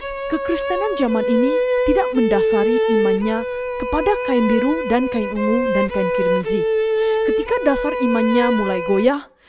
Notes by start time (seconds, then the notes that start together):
0.00 C#5
1.07 B4
2.14 A4
3.20 B4
5.35 C5
5.89 B4
6.44 A4
7.46 B4